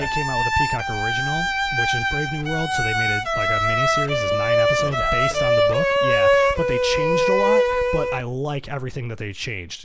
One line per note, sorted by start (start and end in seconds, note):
0.00 0.78 A5
0.78 2.42 G5
2.45 3.25 F#5
3.25 4.07 E5
4.08 4.91 D5
4.92 5.33 E5
5.33 5.73 D5
5.73 6.55 C#5
6.55 8.20 B4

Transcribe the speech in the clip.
they came out with a Peacock original, which is Brave New World. So they made it like a mini series, is nine episodes based on the book. Yeah, but they changed a lot. But I like everything that they changed.